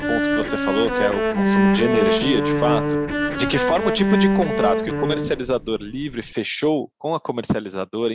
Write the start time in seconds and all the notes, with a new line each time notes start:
0.00 D4
0.47 C#4
0.88 B3
1.14 A3
1.34 G3
1.78 A3
2.21 D3
3.10 D4
3.34 C#4
3.53 B3
3.77 A3
3.98 G3
4.43 A3
4.86 D3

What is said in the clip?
ponto que você falou, que é o consumo de energia, de fato, de que forma o tipo de contrato que o comercializador livre fechou com a comercializadora